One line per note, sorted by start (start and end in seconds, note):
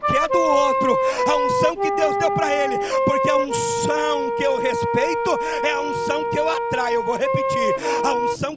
0.01 0.28 D5
0.28 1.15 C5
1.15 1.73 B4
1.74 2.89 G4
2.89 3.47 C5
3.47 7.22 A#4
7.22 7.80 C5
7.80 8.35 A#4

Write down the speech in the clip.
que é do outro. A unção que Deus deu para ele, porque a unção que eu respeito é a unção que eu atraio. Eu vou repetir. A unção